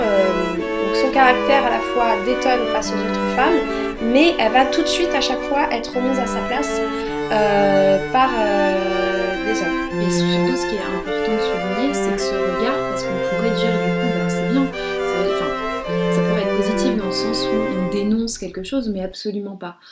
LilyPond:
<<
  \new Staff \with { instrumentName = "violin" } { \time 4/4 \tempo 4 = 106 e''4 cis''4 d''4 cis''4 | d''4 e''2 d''4~ | d''2~ d''8 e''4.~ | e''8 fis''2 a''4 g''8~ |
g''4. a''2 f''8~ | f''4. e''4. f''4~ | f''2 g''8 f''8 e''4 | d''2 c''2 | }
  \new Staff \with { instrumentName = "violin" } { \time 4/4 b'4 a'4 b'4 fis'4~ | fis'4 b'4 a'8 g'8 fis'4~ | fis'2~ fis'8 b'4 a'8~ | a'2~ a'8 d''4.~ |
d''8 c''2. d''8~ | d''4. c''2~ c''8~ | c''2 d''4. c''8~ | c''4 b'4 g'2 | }
  \new Staff \with { instrumentName = "viola" } { \time 4/4 e'1 | d'2 cis'4 d'4~ | d'2.~ d'8 cis'8~ | cis'8 d'2 f'4.~ |
f'8 e'4 f'4. g'8 a'8~ | a'8 g'2~ g'8 ais'8 a'8~ | a'2 g'4. a'16 ais'16 | a'4 g'8 f'8 dis'2 | }
  \new Staff \with { instrumentName = "cello" } { \time 4/4 gis4 a4 gis4 ais4 | b8 a8 g4 a4 b4~ | b2~ b8 g4 a8~ | a8 d2 d'4 ais8~ |
ais8 c'4 f4 f'8 e'8 d'8 | c'8 b8 g8 c'4 c4 f8~ | f2 b4 c'4 | f4 g4 c2 | }
>>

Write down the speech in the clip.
Euh, donc son caractère à la fois détonne face aux autres femmes, mais elle va tout de suite à chaque fois être remise à sa place euh, par euh, des hommes. Et surtout, ce qui est important de souligner, c'est que ce regard, parce qu'on pourrait dire du coup, bah c'est bien, ça veut enfin, ça pourrait être positif dans le sens où on dénonce quelque chose, mais absolument pas.